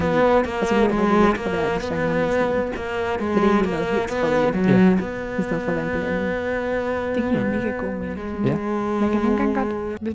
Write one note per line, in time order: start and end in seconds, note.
0.00 0.44 B3
0.44 0.90 A#3
0.90 1.35 G#3
1.36 1.80 A#3
1.80 2.71 B3
2.76 3.19 A#3
3.19 3.64 G#3
3.64 4.08 A#3
4.08 4.53 B3
4.53 4.98 F#3
5.00 8.16 B3
8.16 9.97 G#3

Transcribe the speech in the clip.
en ny. Og så låner du lidt fra hver af de genrer, men, sådan, men det er egentlig noget helt tredje. Ja. I stedet for at være en blanding. Det giver Mm. mega god mening, synes Ja. jeg. Man kan nogle gange godt, hvis